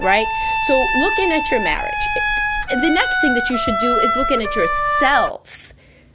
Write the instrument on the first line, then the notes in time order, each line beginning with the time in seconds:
oboe
0.00 A5
1.77 G#5
2.67 F#5
3.52 E5
4.43 D5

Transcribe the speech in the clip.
right? So, looking at your marriage. The next thing that you should do is looking at yourself